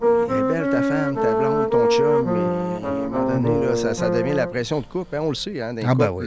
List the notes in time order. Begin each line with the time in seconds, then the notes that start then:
0.00 A#3
0.27 C4
0.57 C#4
1.14 A3
1.69 A#3
2.24 F3
2.81 C#3
3.10 C3
3.42 A#2
3.96 F3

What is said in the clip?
elle est belle ta femme, ta blonde, ton chum, mais à un moment donné, là, ça, ça devient la pression de couple. hein, on le sait, hein, dans les Ah, ben couples, oui.